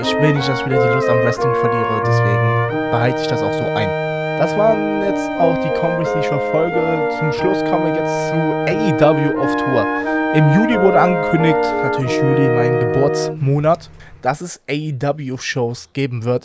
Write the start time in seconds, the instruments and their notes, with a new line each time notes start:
0.00 tuba C4, trombone D#4, horn A4, trumpet D#5
0.35 tuba A#3, trombone C#4, horn A#4, trumpet F#5
0.69 tuba A3, trombone C4, horn C5, trumpet F5
1.02 trumpet D#5
1.36 tuba A#3, trombone F4, horn A#4, trumpet C#5
2.02 tuba A#2, trumpet D5
2.69 tuba D#3, trombone D#4, trumpet G5
4.68 tuba D#4
5.05 tuba D4
5.34 tuba C4, horn C5
5.68 tuba A#3
6.03 tuba G#3, trumpet F5
6.70 tuba A#3, trombone D4, horn A#4
7.36 tuba D#3, trombone D#4, trumpet G5
8.70 tuba D#4
9.35 tuba D4, trombone F4, trumpet G#5
10.02 trombone D#4, tuba D#4, trumpet G5
10.69 tuba G#3, horn C5, trumpet F5
11.37 tuba A#3, trombone D4, horn A#4
11.68 horn G#4
12.01 tuba D#3, trombone A#3, horn F#4, trumpet D#5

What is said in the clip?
Ich will nicht, dass ich wieder die Lust am Wrestling verliere. Deswegen behalte ich das auch so ein. Das waren jetzt auch die Combos, die ich verfolge. Zum Schluss kommen wir jetzt zu AEW auf Tour. Im Juli wurde angekündigt, natürlich Juli, mein Geburtsmonat, dass es AEW-Shows geben wird.